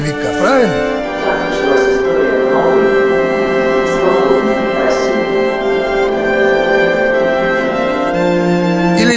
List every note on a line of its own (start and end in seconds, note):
0.00 0.52 D4
0.00 1.02 A4
0.00 2.03 D5
0.00 1.03 F#5
0.52 1.03 C4
1.03 2.04 B3
1.03 8.15 G4
1.03 2.04 G5
2.03 6.11 C4
2.03 6.09 C5
2.03 5.60 E5
5.60 6.10 F5
6.11 7.12 B3
6.11 7.14 D5
6.11 7.12 G5
7.12 8.12 C4
7.12 9.12 C5
7.12 8.13 E5
8.12 9.12 F3
8.12 8.64 F4
8.12 9.12 A5
8.64 9.12 E4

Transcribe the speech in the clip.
века. Правильно? Так началась история новой, свободной или